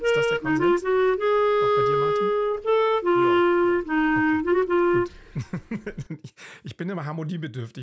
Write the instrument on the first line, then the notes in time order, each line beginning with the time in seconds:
clarinet
0.00 A#4
0.41 D#4
0.58 F4
0.81 F#4
1.17 G#4
2.64 A4
3.02 F4
3.84 D#4
4.44 F4
4.53 F#4
4.66 F4